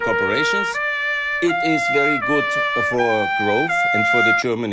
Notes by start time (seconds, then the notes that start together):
0.00 A#4
0.73 D5
1.48 F5
2.21 D5
2.98 G5
3.68 F5